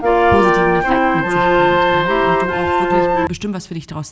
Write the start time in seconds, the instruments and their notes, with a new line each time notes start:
0.00 bassoon A#3, clarinet F4, oboe D5, flute F5
0.43 flute G5
0.83 bassoon C4, clarinet E4, oboe C5
1.22 bassoon F3, clarinet F4, flute A5
2.05 bassoon E4, clarinet G4, flute A#5
2.47 bassoon F4, clarinet F4, flute A5
2.89 bassoon F3
3.13 clarinet E4